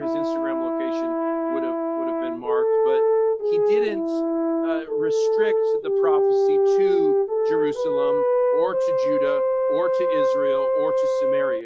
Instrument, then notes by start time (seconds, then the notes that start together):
horn
0.00 E4
2.45 A4
3.39 G#4
3.86 E4
4.87 A4
5.82 G4
7.28 A4
7.75 B4
8.71 C5